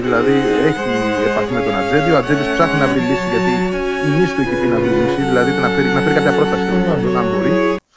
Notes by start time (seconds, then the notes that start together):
0.00 C4 D#4 G#4 F#5
0.75 G#3 G#4 C5
1.46 C#4 C#5
1.52 F5
2.22 A3 C#4 F#5
2.59 G#3
2.97 F#3 F#4 A5
3.72 C#4 G#5
4.44 C#3 F4 B4
4.83 F#5
5.19 F#3 C#4 A4
7.05 F#4 C#5
7.40 E4 G#4